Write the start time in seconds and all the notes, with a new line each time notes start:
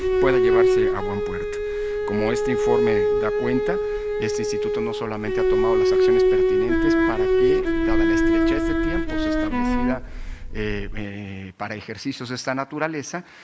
0.00 F#4
0.97 G#4
5.26 F#4
6.68 E4
7.14 F#4
7.64 E4
9.07 D#4
9.50 B3